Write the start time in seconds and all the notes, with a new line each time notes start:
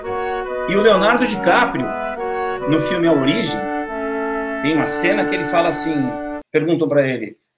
0.00 A#3 F#4 C#5 F#5
0.44 B3 B4 D#5
0.87 E3 E4 G#5
1.10 D#4
1.29 F#3 C#4 A#4 F#5
1.74 G#3 B3 B4 E5
2.15 A#3 F#4 C#5 F#5
2.59 B3 B4 D5
3.00 C#4 E4 A4 E5
3.43 D4 F#5
3.87 A3 C#4 E5
4.71 D3 D4 F#5
6.00 D4